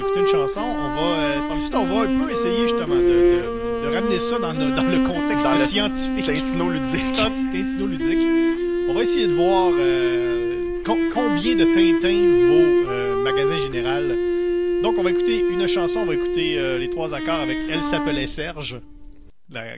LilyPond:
\new Staff \with { instrumentName = "viola" } { \time 4/4 \tempo 4 = 105 g'4 d'2 c'4 | ais4 f4 ais2 | c'4 d'4 c'2~ | c'2 e'4 f'4~ |
f'2. e'8 d'8 | e'4 f'4. g'4. | f'1~ | f'2 dis'4 d'4 | }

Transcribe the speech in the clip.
écouter une chanson. On va euh, par la suite on va un peu essayer justement de de, de ramener ça dans no- dans le contexte Dans le scientifique, Tintino ludique. Tintino ludique. On va essayer de voir euh, co- combien de Tintin vaut euh, magasin général. Donc on va écouter une chanson, on va écouter euh, les trois accords avec Elle s'appelait Serge. La